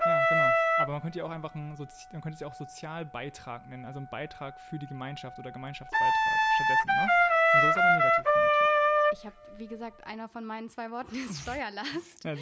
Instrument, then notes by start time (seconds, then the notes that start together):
trumpet
0.00 E5
0.89 F#5
5.92 A5
6.87 G5
7.07 F5
7.29 E5
7.76 F5
7.98 E5
8.25 D5